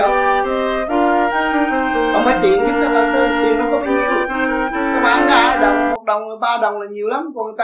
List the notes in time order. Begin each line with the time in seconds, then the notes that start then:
0.00 B3 G4 D5 G5
0.43 C4 C5 D#5
0.87 D4 F4 A#4 F5
1.30 D#4 G5
1.51 D4
1.69 C4 C5
1.92 A#3
2.16 G#3 F5
2.35 F3
2.56 A#3 D4 A#4
3.83 B3 G4 D5 G5
4.06 F4
4.27 C4 D#4 C5
4.48 A#4
4.68 C#4 E4 A4
5.12 D4 F4 F5
5.52 B3 D4 G4